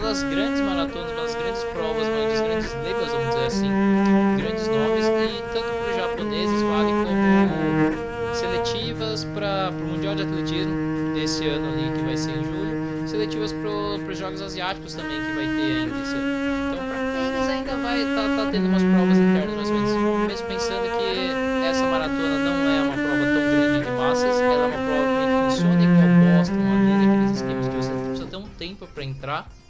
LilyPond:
\new Staff \with { instrumentName = "cello" } { \time 4/4 \tempo 4 = 68 cis'4 ais4 a4 ais4 | g4 a4 ais4 gis4 | g8 dis8 ais4 dis2~ | dis1~ |
dis4 dis'4 cis'4 c'4 | cis'4 fis4 gis4 ais4 | c'4 cis'4 d'4 b4 | c'4 f4 g4 c4 | }